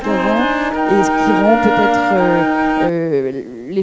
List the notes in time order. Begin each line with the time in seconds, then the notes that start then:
0.00 C4 D#4 C5 G#5
0.37 D4
0.73 D#4 A#4 G5
1.45 A#3 D4 F5
2.14 D#4 G5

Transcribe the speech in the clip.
qu'avant, et ce qui rend peut-être les